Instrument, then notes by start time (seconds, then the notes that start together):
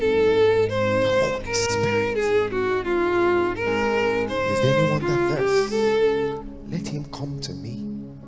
violin
0.00 A4
0.69 C5
1.45 A#4
2.15 G#4
2.50 F#4
2.84 F4
3.55 A#4
4.28 C5
5.00 F4
5.37 G4
5.70 A4